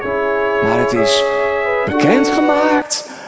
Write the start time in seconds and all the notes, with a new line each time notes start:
0.00 C#4 E4 G#4 C#5
0.95 G#4 C#5 E5
1.64 B4
1.88 D4 F#4 A4 F#5
2.38 B4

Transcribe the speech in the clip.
Maar het is bekendgemaakt